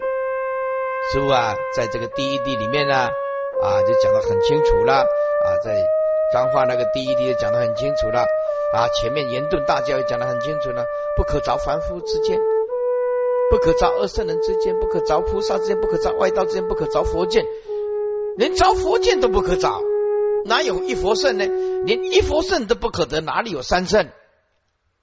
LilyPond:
\new Staff \with { instrumentName = "horn" } { \time 4/4 \tempo 4 = 85 c''2. cis''4~ | cis''4 c''4 ais'4 d''4 | dis''2 d''4 dis''4 | d''1~ |
d''4 a'4 b'2 | a'1~ | a'4 gis'4 fis'2 | gis'4 fis'2. | }